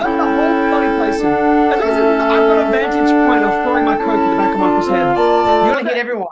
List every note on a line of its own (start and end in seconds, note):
0.00 1.17 C#4
0.00 1.19 E4
0.00 5.14 A4
0.00 1.20 G5
1.17 1.76 D4
1.17 1.79 D4
1.17 1.79 F#5
1.80 2.79 A3
1.80 2.79 C#4
1.80 2.81 E5
2.79 3.97 D4
2.79 3.69 F#5
3.72 3.98 G5
3.98 4.56 C#4
3.98 4.57 E4
3.98 4.86 A5
4.56 4.84 D4
4.56 5.74 F4
4.84 5.14 C4
4.84 5.15 F5
5.14 5.44 A#3
5.14 5.73 D5
5.14 5.74 A5
5.44 5.74 A3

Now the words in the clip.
Let now? the whole bloody place in. As long as there's n- I've got a vantage point of throwing my coke at the back of Michael's head. You're gonna hit everyone.